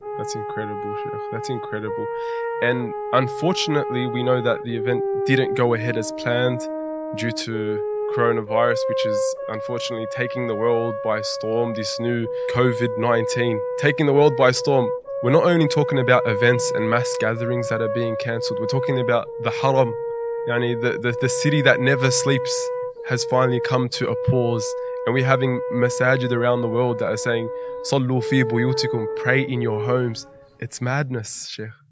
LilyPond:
\new Staff \with { instrumentName = "horn" } { \time 4/4 \tempo 4 = 64 gis'2 ais'4 gis'4~ | gis'4 g'4 dis'2 | gis'4 c''4 cis''2~ | cis''4 b'2 ais'8 b'8 |
cis''8 b'2 cis''4 b'8~ | b'8 ais'2 b'4.~ | b'8 ais'4 b'2~ b'8~ | b'2 a'4. gis'8 | }